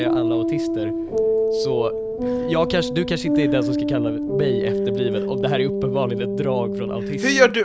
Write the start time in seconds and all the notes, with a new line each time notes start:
0.00 E4
1.11 A3
2.18 B3
3.23 D4
4.27 G3